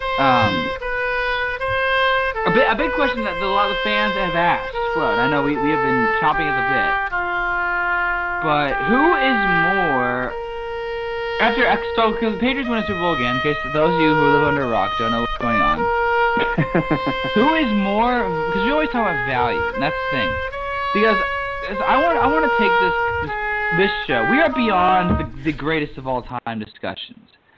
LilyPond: \new Staff \with { instrumentName = "oboe" } { \time 4/4 \tempo 4 = 76 c''4 b'4 c''4 a'8 b'8 | c''2 ais'4 a'4 | g'4 f'2 g'4~ | g'4 ais'2. |
dis''4. ais'4 dis''4 d''8 | ais'4 c''2 ais'4 | gis'8 ais'8 c''4 cis''4. c''8 | ais'4. gis'4 g'8 dis'4 | }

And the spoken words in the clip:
Um, a bit a big question that a lot of the fans have asked, Flo. I know we we have been chopping at the bit, but who is more after so because the Patriots win a Super Bowl again? In case those of you who live under a rock don't know what's going on. who is more because we always talk about value, and that's the thing. Because I want I want to take this this this show, we are beyond the, the greatest of all time discussions